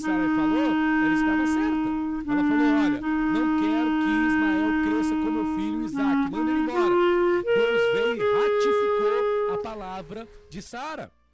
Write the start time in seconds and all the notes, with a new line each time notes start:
0.00 D#4
2.24 D4
2.99 D#4
5.91 C#4
6.31 D#4
6.72 F4
7.43 A#4
8.16 G#4